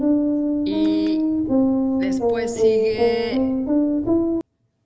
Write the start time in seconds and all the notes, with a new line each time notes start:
0.00 D4
0.71 D#4
1.48 C4
2.20 A#3
2.56 A3
2.97 A#3
3.31 C4
3.67 D4
4.06 E4